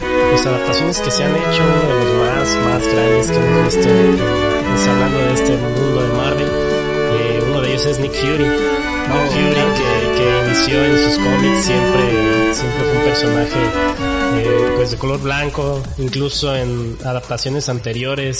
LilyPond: <<
  \new Staff \with { instrumentName = "violin" } { \time 4/4 \tempo 4 = 129 b'4 cis''4 dis''4 e''4 | dis''4 e''4 cis''4 b'4 | a'4 d''4 e''4. d''8~ | d''1~ |
d''4. e''8 fis''4. g''8 | a''2 g''4 fis''4 | b''4 a''4 g''4 fis''4~ | fis''4 e''4 fis''4 b'4 | }
  \new Staff \with { instrumentName = "violin" } { \time 4/4 fis'2 b'2~ | b'2 a'4 gis'4 | a'8 gis'8 fis'4 b'4 a'4 | fis'1~ |
fis'4. g'8 a'4 b'4 | d''4 cis''8 d''4 e''8 a'4 | b'8 cis''8 d''4 cis''4 a'4~ | a'4 ais'8 b'8 cis''4 fis'4 | }
  \new Staff \with { instrumentName = "viola" } { \time 4/4 dis'4 cis'4 gis'2 | fis'4 e'2~ e'8 d'8 | cis'4 d'2 cis'4 | a1~ |
a2 d'2 | a'4 g'8 fis'4 e'8 d'4~ | d'8 e'8 fis'4 e'4 d'4~ | d'4 e'8 d'8 cis'4 d'4 | }
  \new Staff \with { instrumentName = "cello" } { \time 4/4 b4 ais4 gis8 fis8 e4 | b8 a8 gis4 a4 e4 | fis4 b8 a8 g4 a4 | d1~ |
d2 d'8 cis'8 b4 | fis8 g8 a4 b8 cis'8 d'4 | g4 fis8 g8 a4 d4 | d'4 cis'8 b8 ais4 b4 | }
>>